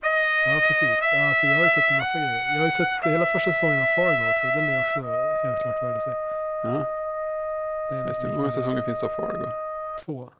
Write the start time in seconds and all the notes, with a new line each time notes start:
0.02 D#5
1.00 E5
2.00 F#5
3.02 E5
5.01 D#5